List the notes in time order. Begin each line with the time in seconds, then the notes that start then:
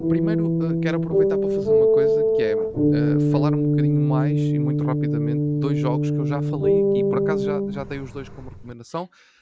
0.00 E3
1.11 G3
1.64 A3
2.76 D3
6.60 G3